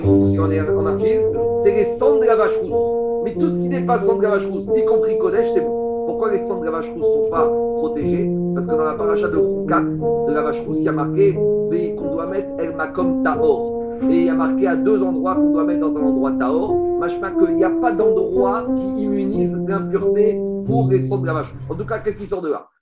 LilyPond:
\new Staff \with { instrumentName = "tuba" } { \time 4/4 \tempo 4 = 90 g,4 g8 a8 ais4 a4 | ais4 f4 g4 a4 | ais2~ ais8 a8 ais4 | f4 ais8 gis8 g8 dis8 ais4 |
dis4 gis4 cis'4. c'8 | ais4 c'2 d'4 | c'4 f'4 e'4 a8 b8 | c'4 f4 g4 c4 | }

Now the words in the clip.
en ar- en argile, c'est les cendres de la vache rousse. Mais tout ce qui n'est pas cendre de la vache rousse, y compris Kodesh, c'est bon. Pourquoi les cendres de la vache rousse ne sont pas protégées? Parce que dans la paracha de Roukat, de la vache rousse, il y a marqué qu'on doit mettre El Makom Taor. Et il y a marqué à deux endroits qu'on doit mettre dans un endroit Taor. Machma qu'il n'y a pas d'endroit qui immunise l'impureté pour les cendres de la vache rousse. En tout cas, qu'est-ce qui sort de là?